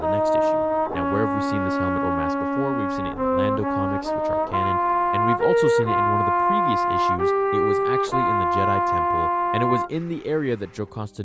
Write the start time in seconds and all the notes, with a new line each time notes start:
0.00 D#4
0.93 C#4
3.15 C4
3.60 C#4
4.04 D#4
4.51 F4
5.39 A#4
5.85 F4
7.18 G4
8.10 F4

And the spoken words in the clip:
the next issue. Now, where have we seen this helmet or mask before? We've seen it in the Lando comics, which are canon, and we've also seen it in one of the previous issues. It was actually in the Jedi Temple, and it was in the area that Jocasta